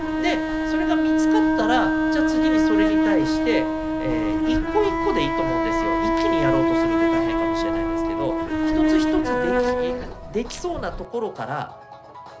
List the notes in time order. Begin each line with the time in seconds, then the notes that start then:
0.00 D#4
4.62 E4
8.48 D#4
9.23 B3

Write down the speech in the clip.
でそれが見つかったらじゃあ次にそれに対して、えー、一個一個でいいと思うんですよ。一気にやろうとすると大変かもしれないですけど一つ一つできできそうなところから